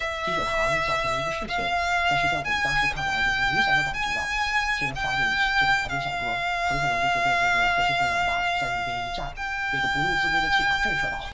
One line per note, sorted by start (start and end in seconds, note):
0.00 1.47 E5
1.48 2.44 F5
2.44 2.93 G#5
2.96 3.93 G5
3.93 4.91 G#5
4.95 5.88 G5
5.88 9.33 F5
9.36 11.32 G5